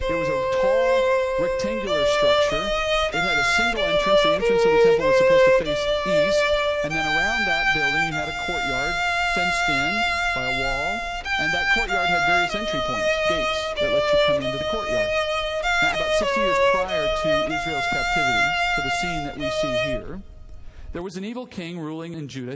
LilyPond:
\new Staff \with { instrumentName = "violin" } { \time 4/4 \tempo 4 = 96 c''2. d''4 | dis''4 f''4 d''4 ais'4 | c''4 d''2 g''4~ | g''4 f''2.~ |
f''2 g''4 f''4 | dis''2 d''4 dis''4~ | dis''4 f''8 dis''8 cis''4 dis''4 | f''2. dis''4 | }